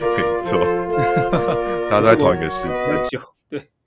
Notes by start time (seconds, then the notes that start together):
0.00 A#3 F4 A#4 D5
0.42 F3 A4 C5
0.87 A3 C5 F5
1.30 A#3 A#4 D5
2.20 F#3 F#4 C#5
2.64 B3 B4 D#5